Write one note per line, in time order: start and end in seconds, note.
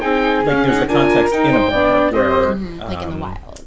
0.00 0.45 C4
0.00 0.43 D#4
0.00 0.85 G#4
0.00 0.42 G5
0.46 0.87 C#4
0.46 0.67 C#4
0.46 0.67 F5
0.67 0.88 D#4
0.67 0.88 F#5
0.87 1.29 D4
0.87 1.31 F4
0.87 1.50 A#4
0.87 1.30 G#5
1.31 1.74 D#4
1.31 1.71 D#4
1.31 2.12 G5
1.50 1.70 C5
1.70 2.11 B3
1.70 2.14 D4
1.70 2.12 D5
2.11 2.54 C4
2.11 2.56 G4
2.11 2.56 C5
2.11 2.54 D#5